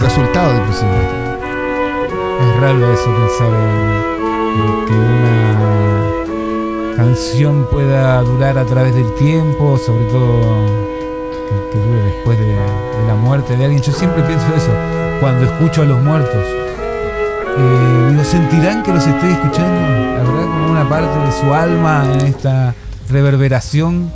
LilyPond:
<<
  \new Staff \with { instrumentName = "trumpet" } { \time 4/4 \tempo 4 = 86 b'4 fis''4 b'4 cis''4 | d''4 e''4 cis''4 b'4 | e''4 fis''2.~ | fis''1~ |
fis''1 | e''2. dis''4 | e''4 fis''4 gis''8 fis''8 e''4 | dis''4 cis''4 dis''2 | }
  \new Staff \with { instrumentName = "saxophone" } { \time 4/4 fis'2~ fis'8 b'8 ais'4 | b'2 a'8 gis'8 fis'4 | b'4 cis''4 b'2~ | b'1~ |
b'1~ | b'1~ | b'4 cis''4 gis'2~ | gis'8 fis'8 e'4 a'4 gis'8 fis'8 | }
  \new Staff \with { instrumentName = "viola" } { \time 4/4 d'4 cis'4 d'4 fis'4~ | fis'4 e'2 dis'4 | e'2. dis'4~ | dis'1~ |
dis'1 | gis'2. fis'4 | gis'4 fis'8 e'8 dis'4 cis'4 | c'4 cis'2 c'4 | }
  \new Staff \with { instrumentName = "double bass" } { \time 4/4 b4 ais4 b4 fis4 | b4 gis4 a2 | gis4 a4 b2~ | b1~ |
b2 b,2 | e2. b4 | ais8 gis8 ais4 c'4 cis'4 | gis4 a8 gis8 fis4 gis4 | }
>>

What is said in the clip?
resultado del proceso creativo. Es raro eso, pensar en, en que una canción pueda durar a través del tiempo, sobre todo que, que dure después de, de la muerte de alguien. Yo siempre pienso eso cuando escucho a los muertos. Eh, digo, ¿sentirán que los estoy escuchando? La verdad, como una parte de su alma en esta reverberación